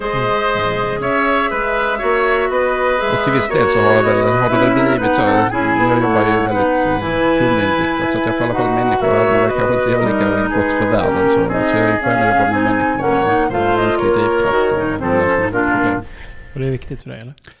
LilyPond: <<
  \new Staff \with { instrumentName = "flute" } { \time 4/4 \tempo 4 = 120 dis''2 e''2~ | e''4 dis''4 e''4 cis''4 | dis''4 e''4 fis''4 gis''4 | fis''2 gis''2~ |
gis''4 fis''4 e''4 dis''4~ | dis''4 b'4 ais'4 dis''4 | f''4 gis''4 fis''4 f''8 dis''8 | cis''2 c''4 ais'4 | }
  \new Staff \with { instrumentName = "oboe" } { \time 4/4 c''2 cis''4 b'4 | cis''4 b'2 cis''4~ | cis''8 b'4 ais'8 b'8 a'8 gis'4 | cis''4 b'2.~ |
b'2 cis''4 b'4 | ais'4 gis'4 g'4 gis'4~ | gis'2 cis''4 c''4 | ais'2 a'4 f'4 | }
  \new Staff \with { instrumentName = "clarinet" } { \time 4/4 gis'1 | fis'2 gis'4 fis'4~ | fis'4 e'4 dis'4 e'4~ | e'4 dis'4 e'2~ |
e'4 fis'2. | dis'2 cis'4 dis'4 | cis'4 dis'4 cis'8 dis'8 f'4~ | f'4 fis'8 dis'8 c'8 cis'16 dis'16 d'4 | }
  \new Staff \with { instrumentName = "bassoon" } { \time 4/4 gis2 cis'4 gis4 | ais4 b4 gis4 ais4 | b4 cis'4 b8 c'8 cis'8 b8 | a4 b4 e2 |
e'4 dis'4 ais4 b4 | g4 gis4 ais4 c'4 | cis'4 c'4 ais4 a4 | ais4 dis4 f4 ais,4 | }
>>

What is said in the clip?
Mm. Och till viss del så har, jag väl, har det väl blivit så. Jag jobbar ju väldigt eh, kundinriktat så att jag får i alla fall människor. Även om jag kanske inte gör lika gott för världen så, så jag får ändå jobba med människor och ja, mänsklig drivkraft och, och lösa problem. Och det är viktigt för dig eller?